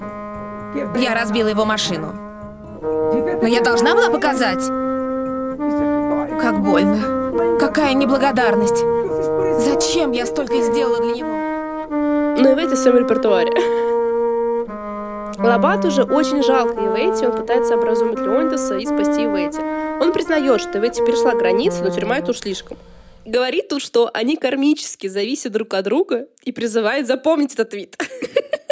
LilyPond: \new Staff \with { instrumentName = "bassoon" } { \time 4/4 \tempo 4 = 86 gis1 | dis4 ais4 c'2 | d'4 dis'8 d'8 c'8 ais8 gis4 | ais4 dis2 ais4 |
dis'4 d'4 c'4 ais4~ | ais4 gis4 g4 c'8 ais8 | a4 ais4 c'4 d'4 | dis'4 f'4 ais4 f4 | }